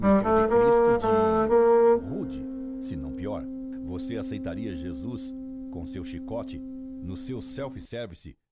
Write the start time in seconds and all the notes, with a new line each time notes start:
0.01 G3
0.23 A3
0.49 A#3
1.01 A3
1.48 A#3
1.96 C4